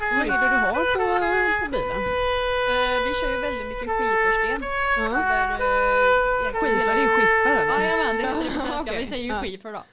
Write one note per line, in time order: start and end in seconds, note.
0.00 0.24 G#4
0.28 0.73 F#4
0.73 0.97 B4
0.98 1.20 A4
1.20 1.68 G#4
1.71 3.86 B4
3.86 4.59 A4
4.61 5.09 C#5
5.11 5.59 F#4
5.59 6.53 B4
6.53 8.46 A4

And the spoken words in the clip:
Vad är det du har på, på bilen? Eh, vi kör ju väldigt mycket skifersten. Ja. Över, eh, Skiffer, hela- det är skiffer eller? Jajamän, det heter det på svenska. Okej. Vi säger ju Ja. skifer då.